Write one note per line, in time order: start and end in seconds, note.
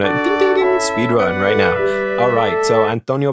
0.00 0.60 D4
0.00 0.61 F#4
0.00 1.18 A4
0.00 0.57 D5
0.57 1.16 C#4
0.57 1.19 E4
0.57 1.16 E5
1.16 1.46 B3
1.16 2.36 B4
1.16 2.94 D5
1.16 1.75 F#5
1.46 1.75 A3
1.75 2.32 G3
1.75 2.93 E5
2.32 2.91 A3
2.32 2.94 A4